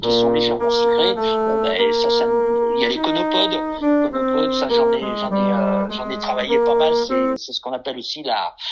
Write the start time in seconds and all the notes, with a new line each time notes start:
0.02 A#2
0.59 A#3
1.15 A3
1.77 A#3
2.94 D#4
3.80 D4
4.12 C4
4.68 A#3
5.01 G#3
5.29 G3
5.87 G#3
6.47 A#3
7.08 C4